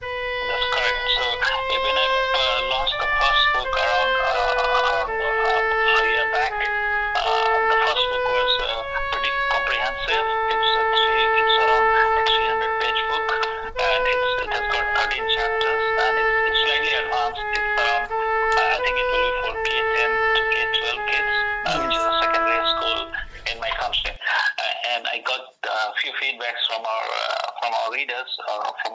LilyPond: \new Staff \with { instrumentName = "oboe" } { \time 4/4 \tempo 4 = 83 b'2 c''2 | d''4 c''4 b'4 a'4~ | a'4 gis'4 a'4 b'4 | cis''2 a'2~ |
a'2. b'4 | gis'4 a'2. | gis'4 a'4 b'4 a'4~ | a'4 gis'4 e'2 | }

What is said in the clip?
that's correct. So when I uh, launched the first book around uh, around um, a year back, uh, the first book was uh, pretty It's a three, it's around 300 page book, and it's it has got 13 chapters, and it's it's slightly advanced. It's around, I think it will be for K10 to K12 kids, uh, yes. which is a secondary school in my country. Uh, and I got a few feedbacks from our uh, from our readers, uh, from